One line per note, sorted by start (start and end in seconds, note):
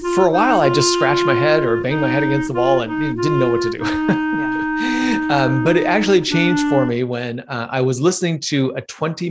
0.00 0.30 F4
0.30 0.59 D#4
0.59 1.85 F4
1.87 2.50 D#4
2.51 2.83 F4
2.85 3.14 D#4
3.14 3.76 F4
3.76 6.28 D#4
6.28 6.91 D4